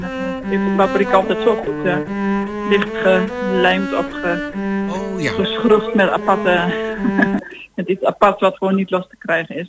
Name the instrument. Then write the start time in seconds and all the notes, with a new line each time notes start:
cello
0.01 C4
0.43 G3
0.83 C4
1.03 B3
1.22 A3
1.66 D3
2.06 G3
2.47 G#3
2.87 A3
3.28 B3
3.69 C#4
4.11 D4
4.53 G3
4.97 A3
6.16 G#3
6.59 A3
6.97 G3